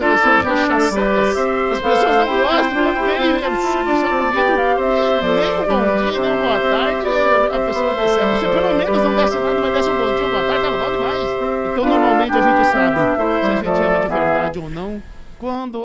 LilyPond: <<
  \new Staff \with { instrumentName = "flute" } { \time 4/4 \tempo 4 = 132 d''2. e''4 | f''4 g''2~ g''8 a''8~ | a''4. g''8 f''8 e''4 d''8~ | d''4. e''2 d''8~ |
d''8 e''2 d''4.~ | d''8 e''2.~ e''8~ | e''2 f''4 g''4 | e''2 d''4 e''4 | }
  \new Staff \with { instrumentName = "oboe" } { \time 4/4 a'4 g'8 a'8 b'4 c''4~ | c''1~ | c''8 d''2 c''4.~ | c''8 b'4 c''2 d''8~ |
d''8 c''2. b'8~ | b'8 c''2.~ c''8~ | c''2 b'16 a'8. g'4~ | g'4 c''4 a'4 gis'4 | }
  \new Staff \with { instrumentName = "clarinet" } { \time 4/4 f'8 e'8 d'4 g'2 | a'4 g'8 e'8 f'8 g'8 e'8 f'8~ | f'4. g'2 a'8~ | a'8 g'2.~ g'8~ |
g'4. a'2 g'8~ | g'1~ | g'2 f'4 d'4 | c'8 d'8 e'4 a4 b4 | }
  \new Staff \with { instrumentName = "bassoon" } { \time 4/4 d'8 c'8 b8 a8 g4 c'4 | b8 a8 e'8 c'8 d'8 e'8 c'8 f'8 | e'8 d'8 c'8 b4 c'4 f8~ | f8 g4 c4 c'4 b8~ |
b8 c'8 b8 a8 g8 f4 g8~ | g8 c2.~ c8~ | c4 c'4 d'4 b4 | c'8 b8 a8 g8 f4 e4 | }
>>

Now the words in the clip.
elas são rechaçadas. As pessoas não gostam, quando vem, é, sopra o vidro. E nem um bom dia, nem uma boa tarde a pessoa recebe. Se pelo menos não desse nada, mas desse um bom dia, uma boa tarde, estava bom demais. Então, normalmente a gente sabe se a gente ama de verdade ou não quando